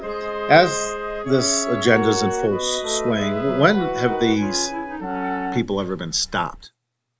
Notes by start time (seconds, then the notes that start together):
0.00 G#3 G#4 C5 D#5
1.24 C#4 C#5 E5
1.84 A#3 F#4 F#5
2.49 B3 B4 D#5
2.82 A3
3.10 G#3 G#4 E5
3.46 F#3
3.72 E3 F#4 F#5
4.06 D#3
4.36 C#3 F4 G#5
4.69 E4
4.87 D#4
4.99 F#3 C#4 A4 F#5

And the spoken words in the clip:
As this agenda is in full swing, when have these people ever been stopped?